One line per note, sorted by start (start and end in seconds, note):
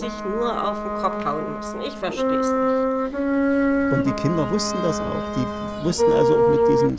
0.00 2.14 G#3
2.15 3.10 C4
3.11 4.04 C#4
4.04 5.94 G#3
5.97 6.90 A#3